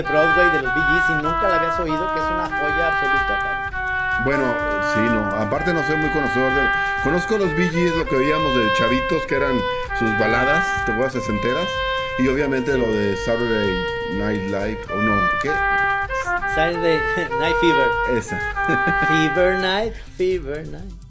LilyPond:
\new Staff \with { instrumentName = "oboe" } { \time 4/4 \tempo 4 = 97 g'4 fis'4 e'4 dis'4 | g'2 fis'4 d'4~ | d'4 g'2. | a'8 b'8 c''2 b'4 |
g'2 c''2 | ais'1 | d''4 g'4 c''16 f'16 g'8 a'4 | ais'4. gis'8 g'2 | }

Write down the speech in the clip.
Broadway de los Gees y nunca la habías oído, que es una joya absoluta, cabrón. Bueno, sí, no. Aparte no soy muy conocedor de... Conozco los Gees, lo que veíamos de chavitos, que eran sus baladas, te acuerdas, sesenteras. Y obviamente lo de Saturday Night Live, o no, ¿qué? Saturday Night Fever. Esa. Fever Night, Fever Night.